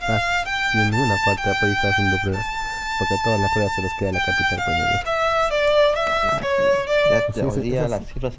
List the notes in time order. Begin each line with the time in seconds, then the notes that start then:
0.00 F5
0.45 G5
0.92 A5
1.37 G5
2.33 A5
4.12 G5
4.57 F5
5.05 E5
5.50 D5
5.95 E5
6.42 C#5
6.86 D5